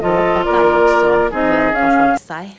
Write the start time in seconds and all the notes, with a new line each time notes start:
0.00 F3 F4 A4 D#5
0.44 A#3 A#4 D5
1.30 C4 D#4 G#4 D#5
1.71 C#4 F5